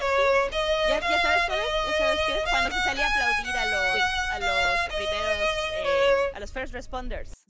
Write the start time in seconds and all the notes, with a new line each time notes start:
0.00 C#5
0.52 D#5
1.01 F5
1.49 D#5
2.45 F5
2.70 F#5
2.96 G#5
3.44 F#5
4.40 F5
4.90 D#5
5.84 C#5